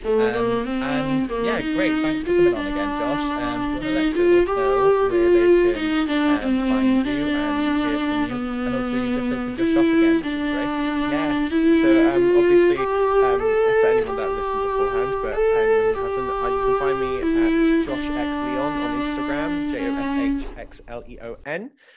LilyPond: \new Staff \with { instrumentName = "viola" } { \time 4/4 \tempo 4 = 94 a8 ais8 c'4 ais8 dis'4 f'8 | d'2 dis'8 f'8 g'4 | f'4 dis'8 d'8 c'4 d'4~ | d'4 b2 e'4 |
d'2 e'4 f'4 | g'4 a'4 g'2 | a'4 g'2 e'4 | d'2. cis'4 | }